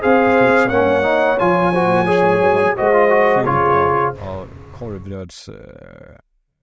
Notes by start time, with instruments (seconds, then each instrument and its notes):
0.00 tuba C4, trombone G#4, horn C5, trumpet F5
0.68 tuba A#3, trombone C#4, horn C#5, trumpet F#5
1.02 trombone D#4
1.39 tuba F3, trombone F4, trumpet G#5
1.72 trombone F#4, horn C5
2.04 trombone G#4, horn C#5
2.40 tuba F#3
2.76 tuba G#3, trombone F#4, horn C5, trumpet D#5
2.93 trombone F4
3.09 trombone F#4
3.44 tuba C#3, trombone F4, horn G#4, trumpet C#5